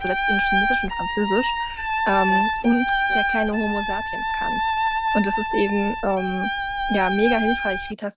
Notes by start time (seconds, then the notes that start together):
0.00 G5
0.89 A#5
1.77 A5
2.64 G5
3.52 A5
6.16 G5